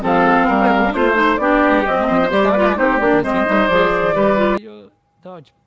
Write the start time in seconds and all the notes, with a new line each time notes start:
0.00 F3 C4 A4 F5
0.47 G3 A#4
0.93 A3 F4 C5
1.14 D#4
1.37 B3 D4 G4 D5
1.84 C4 D#5
2.07 F3 C5
2.29 G3 G4 D5
2.52 F4 B4
2.74 C4 D#4 G4 C5
2.98 A#3 D4 D5
3.22 G#3 C4 C5 D#5
3.45 G3 D#4
3.67 F3 G#4 D5
4.13 G3 G4 B4
4.36 F4